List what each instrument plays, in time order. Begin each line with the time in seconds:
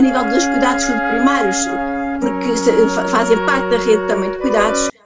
0.00 bassoon C#4, clarinet C#4, oboe G#4, flute F5
1.65 bassoon C#3
2.20 bassoon F#3, oboe A#4, flute C#5
3.28 clarinet F#4
4.39 bassoon B3, oboe B4, flute D5
4.65 bassoon C#4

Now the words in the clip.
nível dos cuidados primários, porque fazem parte da rede também de cuidados,